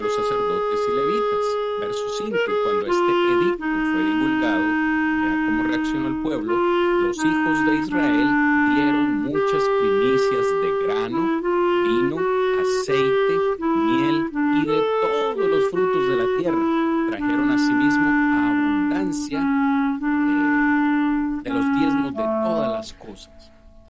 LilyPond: \new Staff \with { instrumentName = "clarinet" } { \time 4/4 \tempo 4 = 84 gis'2.~ gis'16 ais'16 gis'8 | f'4 dis'2.~ | dis'4 f'4 dis'4 d'4~ | d'4 g'2~ g'8 e'8 |
f'4 fis'4 g'4 e'4 | d'8 a'4 g'8 fis'4 e'4 | d'2. cis'4 | d'2 cis'4 a4 | }